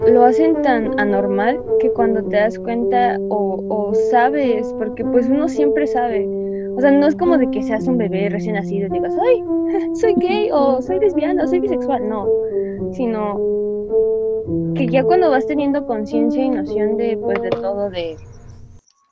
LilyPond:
\new Staff \with { instrumentName = "tuba" } { \time 4/4 \tempo 4 = 108 a4 d'8 c'8 b4 a8 g8 | fis4 g2 a4 | b4 c'4 a4 g4~ | g4 c'4 f2 |
f'4 e'4 f'4 b8 cis'8 | d'8 c'8 b4 a8 g8 fis4 | gis4 a4 e4 a4 | cis'4 d'4 gis4 ais4 | }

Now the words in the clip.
lo, hacen tan anormal que cuando te das cuenta o, o, sabes, porque pues uno siempre sabe, o sea, no es como de que seas un bebé recién nacido y digas, ay, soy gay o soy lesbiana o soy bisexual, no, sino que ya cuando vas teniendo conciencia y noción de pues de todo, de,